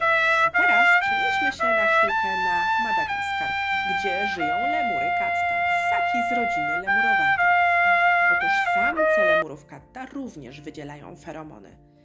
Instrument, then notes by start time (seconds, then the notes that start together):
trumpet
0.00 E5
0.53 F5
1.01 G5
1.59 E5
2.08 A5
3.08 G5
4.39 F5
6.86 G5
7.37 F5
8.40 G5
8.66 F5
8.96 D#5